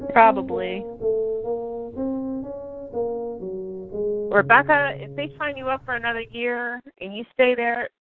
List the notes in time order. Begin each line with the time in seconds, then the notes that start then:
0.00 C#4
0.22 C4
0.49 A#3
1.00 A3
1.43 A#3
1.95 C4
2.42 C#4
2.93 A#3
3.39 F#3
3.92 G#3
4.37 C#3